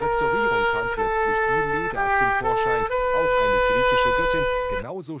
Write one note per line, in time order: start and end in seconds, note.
0.00 0.97 A#4
0.97 1.94 A4
1.95 2.43 G4
2.43 2.89 A4
2.89 4.83 B4